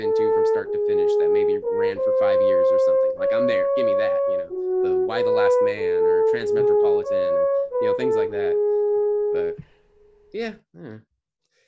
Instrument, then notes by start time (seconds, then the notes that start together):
horn
0.00 A4
0.65 G#4
1.62 A#4
1.96 C5
3.16 C#5
4.50 F#4
5.11 B4
5.76 A4
6.40 G#4
7.02 C#5
7.71 B4
7.99 A4
8.29 G#4